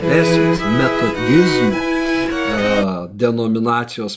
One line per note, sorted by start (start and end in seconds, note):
0.00 0.57 E3
0.00 0.59 E4
0.00 0.58 G#4
0.00 0.58 B4
0.58 1.14 E4
0.58 1.15 G#4
0.58 2.29 B4
0.58 1.14 E5
1.14 1.69 D#4
1.14 1.71 F#4
1.14 1.71 F#5
1.69 2.25 E4
1.69 2.56 E4
1.69 2.28 G#5
2.29 2.59 A#3
2.29 2.57 C#5
2.29 2.83 F#5
2.56 2.83 C4
2.56 2.83 D#4
2.56 2.83 D#5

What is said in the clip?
Veslis, metodizmo denominacijos